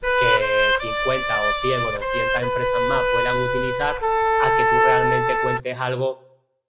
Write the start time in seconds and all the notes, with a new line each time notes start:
0.02 B4
0.40 C5
0.79 D5
2.00 C5
2.41 B4
4.01 A4